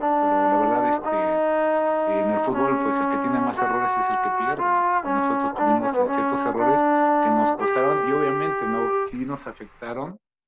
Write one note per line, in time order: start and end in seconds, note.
0.00 1.01 D4
1.04 2.52 D#4
2.52 3.53 C#4
3.56 4.57 F#4
4.58 5.04 F4
5.04 5.54 C#4
5.58 5.81 D4
5.81 5.92 C#4
5.92 6.05 B3
6.06 6.57 C#4
6.57 7.57 D4
7.60 9.11 G4